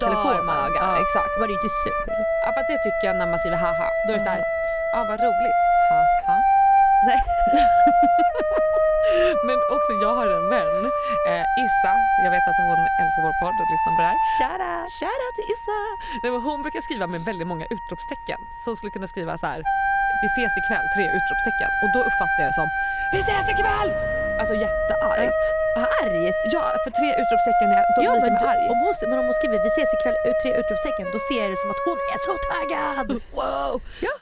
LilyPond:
\new Staff \with { instrumentName = "flute" } { \time 4/4 \tempo 4 = 58 d''2 e''2~ | e''4 f''4 g''4 f''4 | dis''4 d''2 g''4~ | g''4 a''4 ais''2~ |
ais''2. g''4~ | g''2. dis''4~ | dis''2 f''2 | dis''2 cis''2 | }